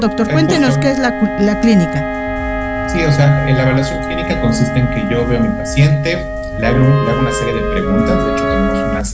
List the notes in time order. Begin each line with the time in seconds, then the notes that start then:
0.00 G#3 C4 G#4 D#5
6.61 G#4 C5
7.80 C#4 C#5 E5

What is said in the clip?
doctor, cuéntenos qué es la, la clínica. Sí, o sea, la evaluación clínica consiste en que yo veo a mi paciente, le hago, una serie de preguntas, de hecho tenemos unas